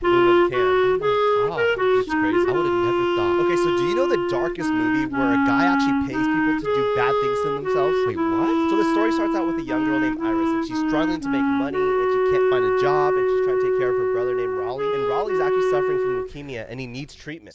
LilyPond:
\new Staff \with { instrumentName = "clarinet" } { \time 4/4 \tempo 4 = 118 f'4 fis'4 gis'4 ais'8 fis'8 | dis'8 f'16 fis'16 f'2.~ | f'4 dis'4 cis'2 | dis'4 gis'2 fis'4 |
e'2. dis'4 | e'4 dis'4 cis'4 fis'4~ | fis'1~ | fis'4 gis'4 fis'2 | }